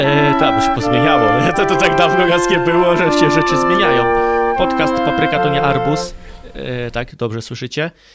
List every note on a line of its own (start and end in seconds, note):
0.00 0.76 C#4
0.00 0.76 E4
0.00 0.78 E5
0.00 0.39 A5
0.39 0.77 G5
0.77 1.52 D4
0.77 1.54 A4
0.77 1.72 D5
0.77 1.52 F5
1.52 2.28 E4
1.52 2.30 G4
1.52 2.28 G5
1.72 3.05 C5
2.29 4.57 F4
2.29 2.67 F4
2.29 3.81 A5
2.67 3.05 E4
3.05 3.43 D4
3.05 4.55 D5
3.47 3.81 C4
3.81 4.56 A#3
3.81 4.91 G5
4.55 5.32 C4
4.55 5.32 E4
4.55 6.07 C5
4.91 6.05 F5
5.32 6.10 F3
5.32 6.08 A4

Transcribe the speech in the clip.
E, tak, bo się pozmieniało. To, to tak dawno raz nie było, że się rzeczy zmieniają. Podcast Papryka to nie arbuz. E, tak, dobrze słyszycie.